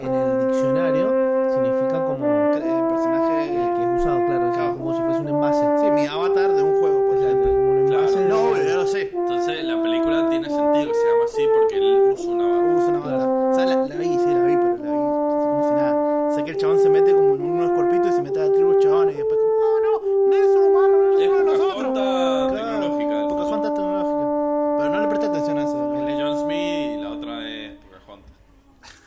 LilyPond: \new Staff \with { instrumentName = "horn" } { \time 4/4 \tempo 4 = 69 c'2~ c'8 d'8 e'4 | f'4. e'8 d'4 g'4~ | g'2~ g'8 f'8 e'4 | d'8 ais'8 a'8 g'8 f'4 c'4 |
f'4 d'2 g'4 | f'4 g'4 a'4 g'4~ | g'4 c'4 d'2~ | d'1 | }